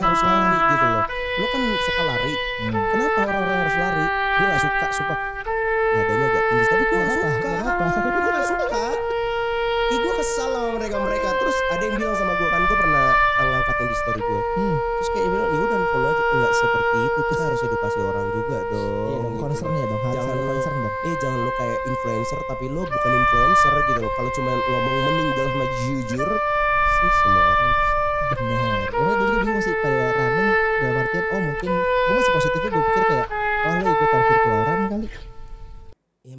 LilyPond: \new Staff \with { instrumentName = "oboe" } { \time 4/4 \tempo 4 = 55 e'4 b'4. a'8 g'4~ | g'4 a'2 f'4 | ais'2 c''4 d''4~ | d''4 ais'2.~ |
ais'2 c''2~ | c''4 d''4 c''2 | d''2 c''8 ais'8 a'4~ | a'4 b'4 a'8 gis'8 a'4 | }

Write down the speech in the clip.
harus apalah. lari gitu loh? Lo kan suka lari. Hmm. Kenapa orang-orang harus lari? Gue nggak suka, sumpah. Nadanya agak tinggi, tapi gue Nggak suka. apa-apa. Gue nggak suka. Kayak gue kesal sama mereka mereka. Terus ada yang bilang sama gue kan, gue pernah ngangkatin di story gue. Terus kayak dia bilang, ya udah follow aja. Enggak seperti itu. Kita harus edukasi orang juga dong. Iya dong, gitu ya dong, harus Jangan ada lo, concern dong. Eh jangan lo kayak influencer, tapi lo bukan influencer gitu loh. Kalau cuma ngomong meninggal sama jujur, sih semua orang bisa. Benar. Ya makanya gue juga bingung sih pada running dalam artian oh mungkin gue masih positifnya gue pikir kayak oh lo ikutan virtual run kali. Ya